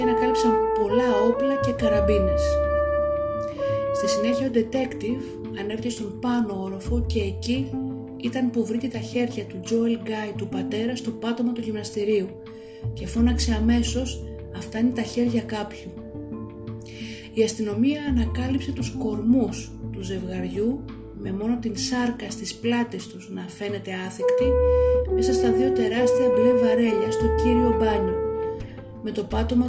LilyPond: \new Staff \with { instrumentName = "horn" } { \time 4/4 \tempo 4 = 67 a'4 b'8 cis''8 d''2 | cis''4 a'2.~ | a'1~ | a'1~ |
a'1~ | a'1~ | a'2. b'4 | fis'4 b'4 a'2 | }